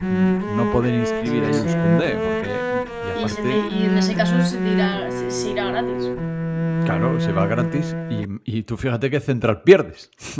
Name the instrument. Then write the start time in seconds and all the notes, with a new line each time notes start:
cello
0.01 F#3
0.40 G#3
0.85 A3
1.25 D3
1.63 E3
2.03 A3
2.45 B3
2.86 A#3
3.29 G#3
3.70 F#3
4.15 F3
4.51 F#3
4.93 B2
6.16 E3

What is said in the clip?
mm, No poder inscribir Sí, a Jules sí. Koundé, porque y Y, aparte, se te- y en ese caso se, te irá, se, se irá gratis. Claro, se va gratis y, y tú fíjate que central pierdes.